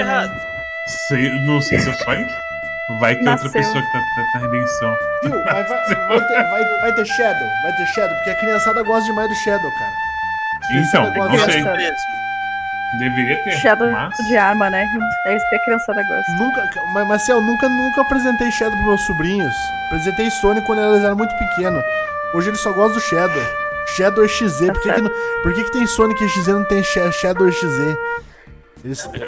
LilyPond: \new Staff \with { instrumentName = "trumpet" } { \time 4/4 \tempo 4 = 68 e''1 | a''4 d''4 e''4 f''4 | g''4 e''4 a''2 | g''1 |
gis''4 f''4 g''4 gis''4~ | gis''2 g''2 | f''8 dis''8 d''2. | ais'4. c''8 d''4 ais'4 | }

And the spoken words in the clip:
errado? Sei- não sei se é o Sonic. Vai que é outra pessoa que tá, tá na redenção. Viu? Mas vai, vai ter, vai, vai ter Shadow, vai ter Shadow, porque a criançada gosta demais do Shadow, cara. Então, não sei. Deveria ter. Shadow mas... de arma, né? É isso que a criançada gosta. Nunca, mas Marcel, nunca, nunca apresentei Shadow pros meus sobrinhos. Apresentei Sonic quando eles eram muito pequenos. Hoje eles só gostam do Shadow. Shadow EXZ. Tá por que, que, por que, que tem Sonic EXZ e não tem Sha- Shadow EXZ? Eles, O